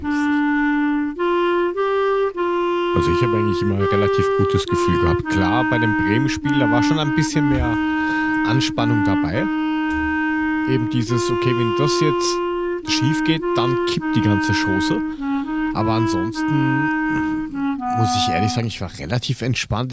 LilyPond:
\new Staff \with { instrumentName = "clarinet" } { \time 4/4 \tempo 4 = 103 d'2 f'4 g'4 | f'2~ f'8 g'4. | f'4 dis'2 d'4 | dis'8 d'8 dis'2 d'4 |
dis'2. f'4~ | f'2 dis'4 f'4 | dis'2 cis'8 dis'8 e'4 | dis'2 cis'8 b4. | }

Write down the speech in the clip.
nicht sicher. Also ich habe eigentlich immer ein relativ gutes Gefühl gehabt. Klar, bei dem Bremen-Spiel, da war schon ein bisschen mehr Anspannung dabei. Eben dieses, okay, wenn das jetzt schief geht, dann kippt die ganze Chose. Aber ansonsten muss ich ehrlich sagen, ich war relativ entspannt.